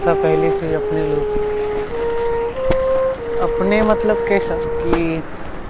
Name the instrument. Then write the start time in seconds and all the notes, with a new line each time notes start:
horn
0.00 G4
0.65 G#4
1.89 A#4
2.53 C5
3.18 A#4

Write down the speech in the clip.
था पहले से अपने लोग। अपने मतलब कैसा कि